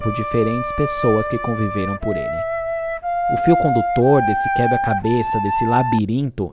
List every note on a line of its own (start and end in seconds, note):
0.00 2.00 D5
2.00 3.00 E5
3.01 4.00 F5
4.00 5.00 G5
5.03 5.99 A5